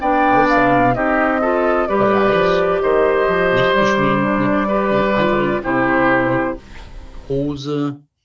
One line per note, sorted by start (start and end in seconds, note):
0.00 0.94 B3
0.00 0.93 D4
0.00 0.94 D5
0.00 0.47 G5
0.49 0.94 F5
0.93 1.88 C4
0.93 1.40 D#4
0.93 1.41 G4
0.93 1.87 D#5
1.41 1.88 F4
1.41 1.88 A4
1.87 2.33 G3
1.87 4.20 G4
1.87 2.82 B4
1.87 2.80 D5
2.33 2.80 F3
2.81 3.27 D#3
2.81 4.67 C5
2.81 3.75 D#5
3.27 3.73 F3
3.73 5.60 G3
3.73 5.63 D5
4.20 4.67 D4
4.67 5.14 G4
4.67 5.61 B4
5.17 5.62 F4
5.62 6.57 C3
5.62 6.56 E4
5.62 6.57 G4
5.62 6.57 C5